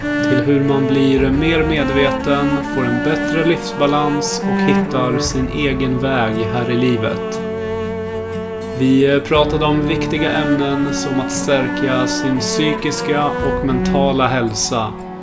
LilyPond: \new Staff \with { instrumentName = "cello" } { \time 4/4 \tempo 4 = 136 d'4 a2 ais4 | c'4 cis'4 d'2 | ais2 g4 d4 | a1~ |
a1~ | a4 d2 d'4 | cis'2 d'2 | a4 ais4 b4 fis4 | }